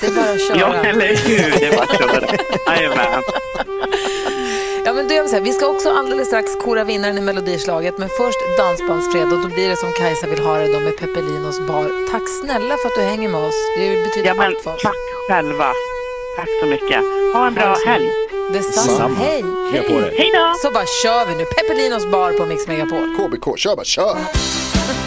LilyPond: \new Staff \with { instrumentName = "violin" } { \time 4/4 \tempo 4 = 82 g'4 gis'4 a'8 b'8 c''4~ | c''4 g'2.~ | g'2. c''4 | f'4 ais'4 gis'4 fis'4~ |
fis'4 b'4 a'2 | b'2~ b'8 a'8 g'4 | a'4 g'4. fis'8 gis'8 a'8 | b'4. a'8 gis'4 e'4 | }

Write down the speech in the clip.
Det är bara att köra. Ja, eller hur? Det. Jajamän. Ja, men då gör vi ska också alldeles strax kora vinnaren i Melodislaget, men först Dansbandsfred då blir det som Kajsa vill ha det då med Peppelinos bar. Tack snälla för att du hänger med oss. Det betyder Ja, men allt för oss. tack själva. Tack så mycket. Ha en Ha bra helg. Detsamma. Detsamma. Hej. Krya på dig. Hej då! Så bara kör vi nu. Peppelinos bar på Mix Megapol. KBK, kör bara, kör!